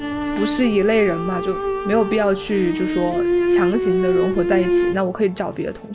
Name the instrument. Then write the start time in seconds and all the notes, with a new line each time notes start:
viola
0.00 D4
0.61 G4
2.50 D#4
3.12 F4
3.72 F#4
4.33 F4